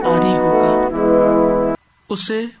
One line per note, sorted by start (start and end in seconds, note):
0.00 0.44 B3
0.00 0.90 B3
0.00 0.90 D#4
0.00 0.89 F#4
0.46 0.90 A3
0.89 1.75 E3
0.89 1.75 G#3
0.89 1.75 B3
0.89 1.75 E4